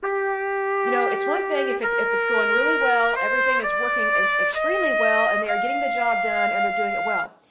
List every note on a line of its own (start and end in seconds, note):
0.02 1.82 G4
1.82 3.16 A#4
3.16 3.61 C5
3.62 4.53 D5
4.54 5.45 D#5
5.48 7.26 F5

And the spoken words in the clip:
you know, it's one thing if it's if it's going really well, everything is working extremely well, and they are getting the job done and they're doing it well.